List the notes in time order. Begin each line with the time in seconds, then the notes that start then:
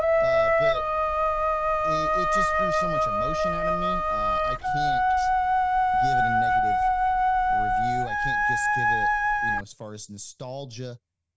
0.00 E5
0.73 D#5
4.61 F#5
8.06 G#5